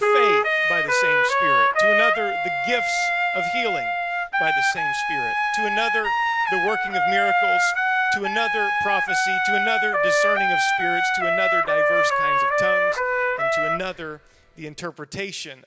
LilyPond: \new Staff \with { instrumentName = "trumpet" } { \time 4/4 \tempo 4 = 139 gis'4 dis''4 b'4 cis''4 | dis''4 f''2.~ | f''2 g''4 gis''4~ | gis''2 ais''4 gis''8 fis''8 |
f''2 fis''4 gis''4~ | gis''4 fis''2 d''4 | g''4 fis''4 e''4 d''4 | cis''4 d''4 b'4 e''4 | }